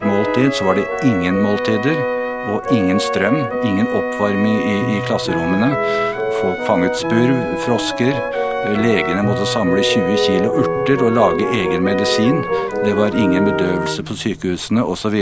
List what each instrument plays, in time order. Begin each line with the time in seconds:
0.00 tuba E4, trombone G#4, horn B4, trumpet E5
0.23 tuba D#4
0.42 tuba C#4, horn C#5
0.66 tuba B3
0.86 tuba A#3, trombone F#4
1.29 tuba B3, horn B4, trumpet D#5
2.62 tuba A#3, horn C#5, trumpet C#5
3.49 tuba B3, horn B4, trumpet D#5
4.80 tuba B2
5.25 tuba E3, trombone E4, trumpet G#5
5.49 tuba F#3
5.70 tuba G#3, trumpet E5
6.12 tuba A3, horn C#5, trumpet F#5
6.56 tuba B3, trombone D#4, horn B4
6.99 tuba E3, trombone E4, trumpet G#5
7.44 tuba E4
7.68 tuba D#4
7.87 tuba C#4, horn C#5
8.12 tuba B3
8.32 tuba A#3, trombone F#4, trumpet F#5
8.74 tuba F#3, horn A#4, trumpet E5
9.20 tuba B2, horn B4, trumpet D#5
9.61 trombone B3, tuba B3, horn F#4
9.87 tuba A#3
10.07 tuba G#3, horn G#4
10.30 tuba F#3
10.51 tuba E3, trumpet C#5
10.74 tuba C#3
10.92 tuba F#3, trombone A#3, horn F#4
11.15 tuba G#3, trombone B3
11.38 tuba A#3, trombone C#4
11.60 tuba F#3, trombone A#3
11.80 trombone B3, tuba B3, trumpet D#5
12.05 tuba G#3
12.24 tuba F3, horn G#4, trumpet C#5
12.47 tuba G3, trombone A#3, horn A#4
12.68 tuba G#3, trombone B3, horn D#4, trumpet B4
12.92 trombone C#4, horn F4
13.09 tuba D#3, trombone D#4, horn G4, trumpet A#4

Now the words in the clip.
måltid, så var det ingen måltider. Og ingen strøm, ingen oppvarming i, i klasserommene. Folk fanget spurv, frosker. Legene måtte samle 20 kilo urter og lage egen medisin. Det var ingen bedøvelse på sykehusene osv.